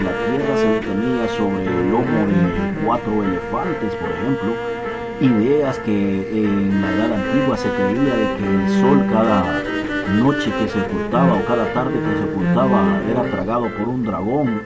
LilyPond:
\new Staff \with { instrumentName = "cello" } { \time 4/4 \tempo 4 = 143 ais4 a4 ais2 | ais,4 dis8 f8 g8 dis8 ais4~ | ais1~ | ais1 |
dis'4 c'4 b4 c'4 | g2 c'8 d'8 dis'8 d'8 | dis'8 d'8 c'8 ais8 gis8 f8 ais4 | dis4. f8 g4 c4 | }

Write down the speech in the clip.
la Tierra se detenía sobre el lomo de cuatro elefantes, por ejemplo. Ideas que en la edad antigua se creía de que el sol cada noche que se ocultaba o cada tarde que se ocultaba era tragado por un dragón